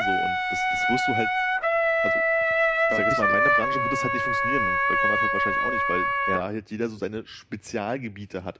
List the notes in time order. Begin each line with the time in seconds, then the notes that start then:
0.00 F#5
1.62 E5
3.21 D5
3.60 C#5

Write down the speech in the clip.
So, und das, das wirst du halt, also, ich sag jetzt mal, in meiner Branche wird das halt nicht funktionieren und bei Konrad halt wahrscheinlich auch nicht, weil Ja. da halt jeder so seine Spezialgebiete hat.